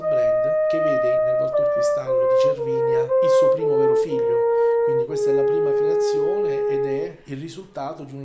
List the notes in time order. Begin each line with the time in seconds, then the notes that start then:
0.00 D#5
1.53 D5
2.05 C5
2.57 A#4
3.07 C5
3.58 A4
4.08 A#4
5.08 G#4